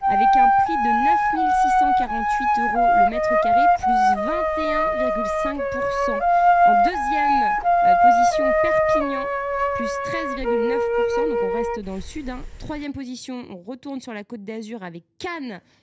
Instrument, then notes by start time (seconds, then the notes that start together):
flute
0.00 G5
0.65 G#5
1.34 F#5
2.07 G#5
2.75 F5
3.10 D#5
3.42 F5
3.80 F#5
4.14 D#5
5.56 C#5
6.20 F5
6.92 G#5
7.62 F5
8.31 D#5
9.00 C#5
10.42 A#4